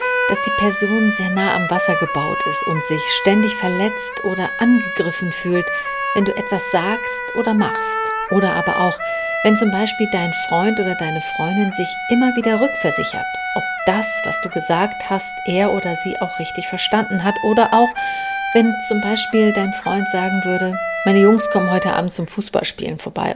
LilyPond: \new Staff \with { instrumentName = "trumpet" } { \time 4/4 \tempo 4 = 87 b'8 cis''8 d''4 e''8 d''8 cis''4 | b'2 cis''2 | d''8 cis''8 b'2 a'4 | d''4 e''4 fis''2 |
g''4 fis''4 e''4 fis''4 | e''4 fis''2.~ | fis''4 a''4 g''4 fis''4 | e''8 fis''16 g''16 fis''4 e''4 d''4 | }